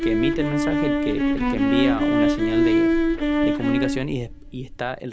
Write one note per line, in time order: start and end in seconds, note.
0.00 0.38 E4
0.38 1.17 D4
1.17 1.37 C#4
1.38 1.57 B3
1.57 1.97 C#4
1.99 2.37 D4
2.37 3.17 E4
3.19 3.59 D4
3.60 4.00 C#4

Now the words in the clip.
que emite el mensaje, el que, el que envía una señal de, comunicación y, está el